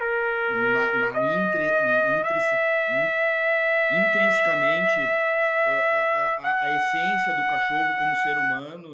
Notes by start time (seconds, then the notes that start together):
0.00 A#4
1.13 D#5
2.23 E5
6.43 F#5